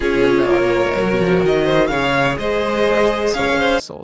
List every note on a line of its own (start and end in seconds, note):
0.00 0.44 C#4
0.00 0.95 F4
0.00 0.46 G#4
0.00 1.44 C#5
0.44 0.92 A#3
0.44 1.63 A#4
0.95 1.19 F#3
0.95 1.91 F#4
1.19 1.43 F3
1.43 1.89 D#3
1.43 1.87 D#5
1.63 1.87 C5
1.87 2.37 C#3
1.87 3.80 G#4
1.87 2.38 C#5
1.87 2.34 F5
2.38 3.33 G#3
2.38 3.34 C5
2.38 3.33 D#5
3.33 3.80 C#4
3.33 3.59 C#5
3.33 3.80 F5
3.59 3.80 C5